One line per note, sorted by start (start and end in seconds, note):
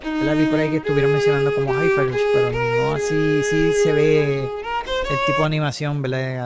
0.03 0.83 D#4
0.83 1.67 G#4
1.67 2.09 G4
2.12 2.53 G#4
2.53 2.94 A#4
2.94 4.62 G#4
4.62 4.83 A#4
4.86 5.04 C5
5.04 5.46 C#5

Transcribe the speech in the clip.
La vi por ahí que estuvieron mencionando como Hi-Fi pero no así. Sí se ve el tipo de animación, ¿verdad?